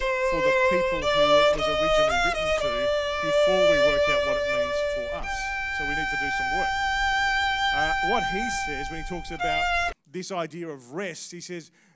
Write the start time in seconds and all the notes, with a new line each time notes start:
0.00 C5
1.02 D5
1.58 D#5
2.09 F5
2.33 D#5
2.59 D5
5.23 G5
9.39 F5